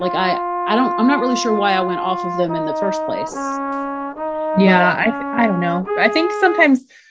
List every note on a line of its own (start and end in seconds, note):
0.00 2.48 F4
2.48 3.31 D#4
3.33 4.16 C#4
4.16 4.99 D#4
5.00 5.83 C#4
5.86 6.67 G#4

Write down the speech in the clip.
Like I, I don't, I'm not really sure why I went off of them in the first place. Yeah, I I don't know. I think sometimes